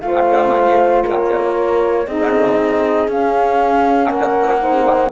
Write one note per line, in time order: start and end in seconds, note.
0.00 1.03 A3
0.00 2.03 F4
0.00 1.02 F5
0.07 1.05 C5
1.05 2.07 A#3
1.05 2.07 A#4
1.05 2.07 C#5
2.07 3.08 C4
2.07 3.08 D#4
2.07 4.10 G#4
2.07 3.09 D#5
3.08 4.09 C#4
3.08 4.59 C#4
3.08 4.10 F5
4.10 5.09 A#3
4.10 4.60 A#4
4.10 5.09 F#5
4.59 5.09 D#4
4.59 5.09 C5